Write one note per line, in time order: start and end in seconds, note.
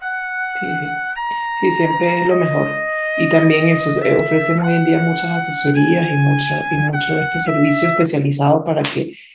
0.00 1.15 F#5
1.15 2.30 A#5
2.30 4.01 D#5
4.01 4.58 E5
4.63 5.74 F#5
5.74 6.90 G#5
6.92 7.47 F#5
7.47 8.05 E5